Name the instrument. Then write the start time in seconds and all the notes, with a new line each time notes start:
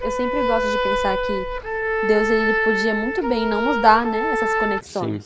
oboe
0.00 B4
1.63 A4
3.21 A#4
4.03 A4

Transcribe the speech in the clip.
Eu sempre gosto de pensar que Deus ele podia muito bem não nos dar, né, essas conexões.